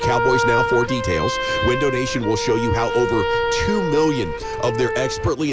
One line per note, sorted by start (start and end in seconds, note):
0.00 0.87 A#4
0.87 2.20 C5
2.21 4.40 A#4
4.40 5.29 A4